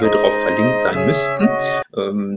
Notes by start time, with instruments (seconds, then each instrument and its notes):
0.00 tuba G#3, trombone D#4, horn C5, trumpet D#5
0.92 tuba C#3, trombone G#4, horn C#5, trumpet E5
1.39 trombone F#4, trumpet D#5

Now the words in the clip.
wir drauf verlinkt sein müssten. Ähm,